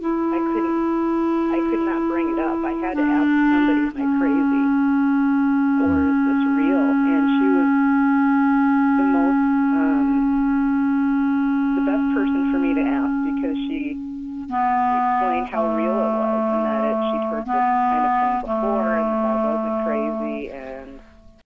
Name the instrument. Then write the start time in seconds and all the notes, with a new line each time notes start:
clarinet
0.00 E4
2.93 D4
3.95 C#4
14.49 B3
15.52 A3
17.46 B3
18.45 A3